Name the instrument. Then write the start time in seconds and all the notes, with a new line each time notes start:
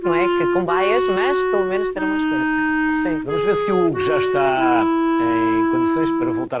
clarinet
0.00 F4
0.65 F#4
1.94 D#4
3.25 G#4
3.91 F#4
4.56 E4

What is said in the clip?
que não é que com baias, mas pelo menos ter uma escolha. Sim. Vamos ver se o Hugo já está em condições para voltar